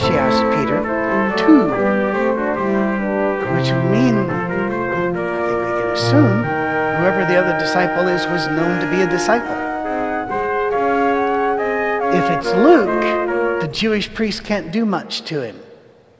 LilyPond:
<<
  \new Staff \with { instrumentName = "flute" } { \time 4/4 \tempo 4 = 140 a'4. b'8 c''4 d''4~ | d''4 c''2 b'4 | c''1 | d''2. g''4~ |
g''1 | gis''2 fis''2~ | fis''4 f''4 fis''4 gis''4 | f''4 cis''4 dis''4 cis''4 | }
  \new Staff \with { instrumentName = "trumpet" } { \time 4/4 e'2 a'2 | g'4. fis'8 g'2~ | g'2 a'8 ais'8 c''4 | ais'1~ |
ais'1~ | ais'2. gis'4 | c''4 cis''2 dis''4 | cis''4 f'4 c''4 ais'4 | }
  \new Staff \with { instrumentName = "horn" } { \time 4/4 c'4. d'8 e'4 a4 | b4 c'8 d'8 e'4 d'4 | e'2 f'2~ | f'2. dis'4~ |
dis'1 | f'8. dis'16 f'4 dis'2 | gis'1~ | gis'4 ais'4 f'2 | }
  \new Staff \with { instrumentName = "double bass" } { \time 4/4 a2~ a8 g8 fis4 | g4 a4 g2 | c2 f8 g8 a8 f8 | ais2 ais,4 dis4~ |
dis2. dis'4 | d'2 dis'4 c'4 | gis4 cis'2 c'4 | cis'4 ais4 a4 ais4 | }
>>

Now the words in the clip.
She asked Peter. Two. Which would mean, I think we can assume, whoever the other disciple is was known to be a disciple. If it's Luke, the Jewish priest can't do much to him